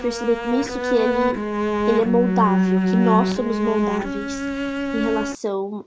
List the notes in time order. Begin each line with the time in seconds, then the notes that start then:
0.00 A#3
0.68 B3
1.35 G#3
2.04 F#3
3.35 G#3
4.02 C#4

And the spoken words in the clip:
perceber com isso que ele, ele é moldável, que nós somos moldáveis em relação